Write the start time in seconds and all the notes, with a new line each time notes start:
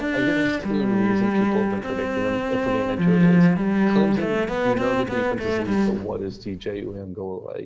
0.00 D4
0.63 G3
1.83 C4
2.98 F3
3.56 G3
4.20 A3
4.48 B3
4.77 C4
5.08 B3
5.38 A3
5.66 G3